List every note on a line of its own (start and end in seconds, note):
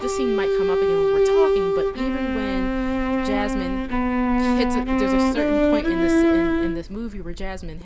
0.00 1.94 G4
1.94 3.88 C4
3.90 4.86 B3
4.86 5.34 C4
5.35 5.83 D4
5.83 6.80 E4